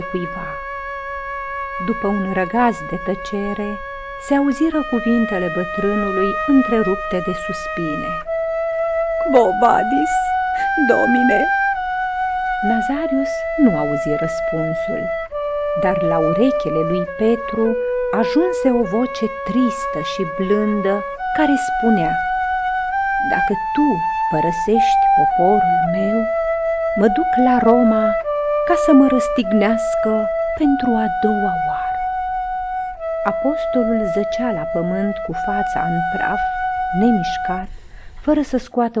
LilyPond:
\new Staff \with { instrumentName = "flute" } { \time 4/4 \tempo 4 = 51 cis''1 | dis''2. e''4 | fis''4 g''4 fis''4 e''4~ | e''4 d''4. cis''8 b'4 |
cis''2 fis''4. g''8 | a''4 g''8 fis''8 e''4 fis''8 e''8 | d''4 e''4 fis''2 | e''2 fis''2 | }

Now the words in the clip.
cuiva. După un răgaz de tăcere, se auziră cuvintele bătrânului întrerupte de suspine. Quo vadis, domine? Nazarius nu auzi răspunsul, dar la urechile lui Petru ajunse o voce tristă și blândă care spunea dacă tu părăsești poporul meu, mă duc la Roma ca să mă răstignească pentru a doua oară. Apostolul zăcea la pământ cu fața în praf, nemișcat, fără să scoată